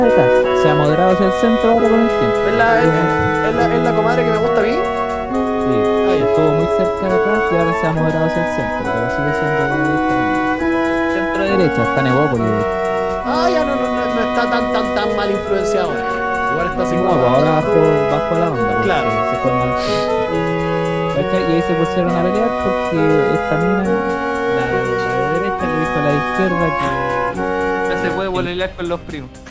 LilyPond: <<
  \new Staff \with { instrumentName = "clarinet" } { \time 4/4 \tempo 4 = 68 b'8 cis''8 dis''4 e''4 fis''4 | e''2 dis''4 e''4 | fis''8 gis''16 a''16 gis''4 fis''2 | gis''4 fis''4 e''4 dis''4~ |
dis''4. e''8 fis''4 dis''4 | e''4 fis''8 e''8 dis''4 cis''4~ | cis''4 dis''4 f''4 fis''4~ | fis''4 gis''2 fis''4 | }
  \new Staff \with { instrumentName = "viola" } { \time 4/4 fis'4 b'2.~ | b'4 cis''4 gis'2 | cis''4 b'4. ais'8 b'4~ | b'4 cis''4 ais'4 b'4~ |
b'2 cis''4 b'4~ | b'4 cis''4. b'4. | ais'4 b'2 ais'4~ | ais'4 dis''4 cis''8 b'8 ais'4 | }
  \new Staff \with { instrumentName = "trombone" } { \time 4/4 dis'8 e'8 fis'4 gis'4 a'4 | gis'4 fis'2 e'4~ | e'4 dis'4 e'4 fis'4 | e'4 cis'4 fis'2~ |
fis'4 gis'4 fis'2 | gis'4 fis'4. gis'16 a'16 gis'4 | fis'2 gis'4 cis'4 | fis'2 f'4 cis'4 | }
  \new Staff \with { instrumentName = "tuba" } { \time 4/4 b2 gis4 dis4 | e4 ais4 c'4 cis'4 | a4 b4 cis'4 dis'4 | e'4 ais4 fis4 b4~ |
b4 ais8 gis8 ais4 b4 | gis4 ais4 b4 e4 | fis4 b4 gis4 ais4 | fis4 b4 cis'4 fis4 | }
>>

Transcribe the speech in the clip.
de casa, se ha moderado hacia el centro ahora con el tiempo. ¿Es la, Estuvo es, muy- es la, es la comadre que me gusta a mí? sí, Ah, ya. estuvo muy cerca de casa y ahora se ha moderado hacia el centro, pero sigue siendo de derecha la mía. Centro derecha, está Nevópolis de hecho. Ah, ya no, no, no, no está tan, tan, tan mal influenciada ahora, weón. Igual está así No, como. pues ahora bajó, bajó la onda porque Claro. se fue mal. ¿Cachai? Y ahí se pusieron a pelear porque esta mina, la, la de derecha, le dijo a la de izquierda que, Ya se puede volar con los primos.